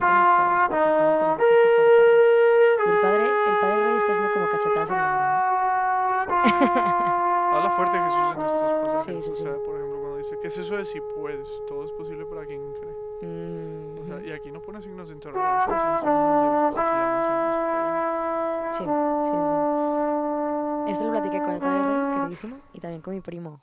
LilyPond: \new Staff \with { instrumentName = "trombone" } { \time 4/4 \tempo 4 = 86 f'4 dis'4 ais'2 | gis'2. fis'4~ | fis'4 f'2. | dis'4 gis'2.~ |
gis'1~ | gis'2 fis'8 e'8 d'4 | e'2. d'4~ | d'2. cis'4 | }